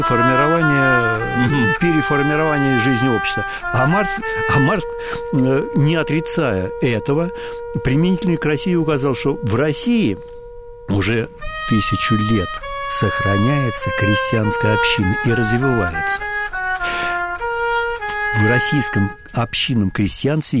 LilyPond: \new Staff \with { instrumentName = "oboe" } { \time 4/4 \tempo 4 = 100 e'4 f'4 g'8 a'8 g'4~ | g'2 f'8 g'8 a'4 | ais'1~ | ais'1~ |
ais'2. dis''4~ | dis''4 cis''2 c''4 | ais'4 gis'8 fis'8 f'8 g'8 gis'8 fis'8 | f'4 ais'4 gis'2 | }